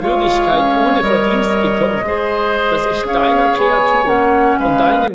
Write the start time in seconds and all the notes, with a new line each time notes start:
0.00 G#3 F4 C#5 F5
0.51 C#4
1.01 G3 A#4 D#5
2.01 G#3 G#4 C5
3.03 C#4 C#5 F5
3.56 B3 G#5
4.04 A#3 C#4 F#5
4.59 G#3 B4 F5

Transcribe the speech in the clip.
Würdigkeit ohne Verdienst gekommen, dass ich deiner Kreatur und deinem